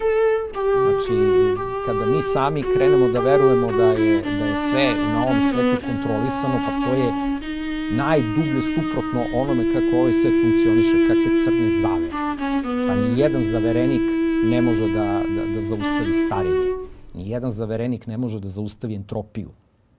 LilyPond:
\new Staff \with { instrumentName = "viola" } { \time 4/4 \tempo 4 = 114 a'4 g'4 fis'4 g'4~ | g'4 fis'4 g'4 fis'8 e'8 | d'2 cis'8 b8 cis'4~ | cis'2 dis'2~ |
dis'2 e'2~ | e'2. d'8 cis'8 | b4 e'2.~ | e'2 d'8 e'8 fis'4 | }